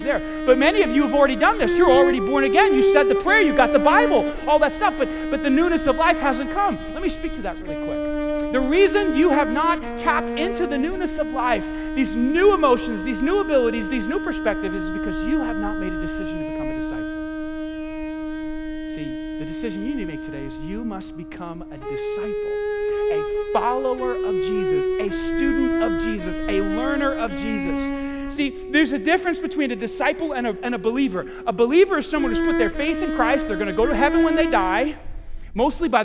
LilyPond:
\new Staff \with { instrumentName = "viola" } { \time 4/4 \tempo 4 = 55 dis'4. f'8 g'4 d'4 | dis'2. d'4 | dis'4 ais4 dis'2~ | dis'1~ |
dis'1 | gis'2 fis'4 e'4 | dis'4 cis'4 fis'2~ | fis'4. e'8 dis'4 e'4 | }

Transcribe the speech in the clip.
there. But many of you have already done this. You're already born again. You said the prayer, you got the Bible, all that stuff, but, but the newness of life hasn't come. Let me speak to that really quick. The reason you have not tapped into the newness of life, these new emotions, these new abilities, these new perspectives, is because you have not made a decision to become a disciple. See, the decision you need to make today is you must become a disciple, a follower of Jesus, a student of Jesus, a learner of Jesus. See, there's a difference between a disciple and a, and a believer. A believer is someone who's put their faith in Christ, they're going to go to heaven when they die mostly by